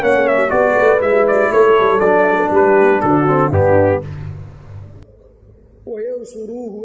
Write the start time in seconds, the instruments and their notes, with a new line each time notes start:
0.00 tuba A#3, trombone C#4, horn C#5, trumpet F#5
0.27 trumpet E5
0.48 tuba B3, trombone F#4, horn B4, trumpet D5
0.79 tuba A3
0.99 tuba G#3, trombone E4, trumpet E5
1.27 trumpet D5
1.51 tuba A3, horn A4, trumpet C#5
1.79 tuba G3
1.99 tuba F#3, trombone D4, trumpet D5
2.50 tuba G3, horn G4, trumpet B4
3.01 tuba D3, horn F#4, trumpet A4
3.27 trombone C4
3.49 tuba G2, trombone B3, horn D4, trumpet G4